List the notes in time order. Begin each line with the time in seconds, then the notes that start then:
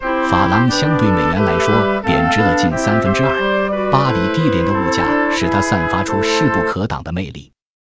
0.00 C4 E4 G4 C5
0.66 B3 D4 D5
1.04 A4
1.33 A3 G4 B4 E5
1.69 G3
2.02 A3 C4 A4 F5
2.37 B3 D4
2.70 C4 E4 G4 E5
2.87 F4
3.03 G4 C5
3.38 G3 D5
3.71 F#4 B4
4.04 A3 E4 C5
4.37 B3
4.72 C4 A4
5.04 D4
5.38 E4 G#4 B4
6.07 A3 A4 C5